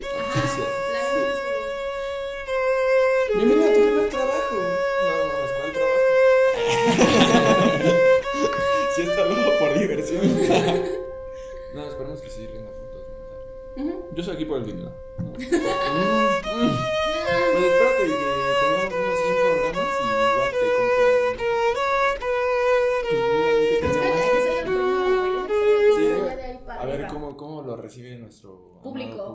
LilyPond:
\new Staff \with { instrumentName = "violin" } { \time 4/4 \tempo 4 = 73 cis''2. c''4 | gis'4 cis''2 c''4 | ais'8 cis''4 c''8 cis''4 d''4 | c''1~ |
c''2. cis''4 | dis''4 c''4 cis''4 b'4 | cis''4 b'4 ais'8 cis''8 b'4 | ais'4 b'4 fis'4 gis'4 | }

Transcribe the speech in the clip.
Ajá, Sí, la niña ese, güey. Bienvenido a tu primer trabajo, güey. No mames, ¿cuál trabajo? si está luego por diversión. no, esperemos que sí rinda frutos, ¿no? O sea. Yo soy aquí por el dinero. ¿no? Mm, mm. Pues espérate que tengamos unos 100 programas y igual te compro una coca o algo, güey. Pues mira, nunca he Pero tenido espérate, más. a que salga el primero, güey. Deja que salga el Sí, ya de ahí para a ver arriba. cómo, cómo lo recibe nuestro Público.